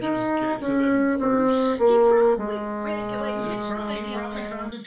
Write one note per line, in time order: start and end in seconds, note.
0.00 0.59 D#4
0.60 1.19 C#4
1.19 1.78 C4
1.78 2.37 A#3
2.37 4.71 G#3